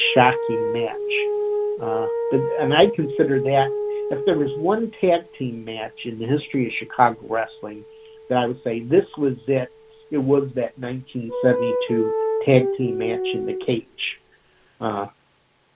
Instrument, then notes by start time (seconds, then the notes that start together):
horn
0.00 A#4
0.91 G#4
1.78 A#4
2.98 G#4
4.75 A4
11.29 B4
11.87 A4
12.49 G4
12.78 F#4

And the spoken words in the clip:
shocking match. Uh, but, and I consider that if there was one tag team match in the history of Chicago wrestling that I would say this was it, it was that 1972 tag team match in the cage. Uh,